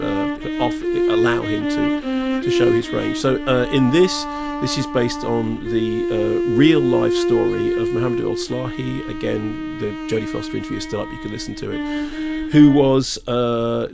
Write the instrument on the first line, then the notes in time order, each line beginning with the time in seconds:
viola
0.00 D4
0.40 D#4
0.81 F4
1.41 D#4
1.61 D4
2.02 C4
2.42 F4
2.82 D#4
3.24 D4
5.64 F4
8.47 D#4
11.69 D4
12.11 D#4
12.50 D4